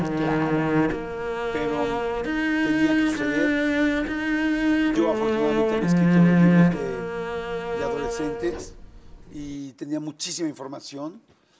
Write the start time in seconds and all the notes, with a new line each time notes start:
0.00 D#3
0.91 A#3
2.24 D#4
3.15 D4
4.07 D#4
4.94 A3
5.82 F3
6.73 A#3